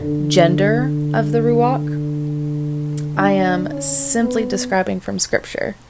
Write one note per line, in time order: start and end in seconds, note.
0.00 3.15 D3
3.15 3.67 D4
3.68 4.21 C#4
4.21 4.73 B3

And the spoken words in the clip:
gender of the Ruach. I am simply describing from Scripture.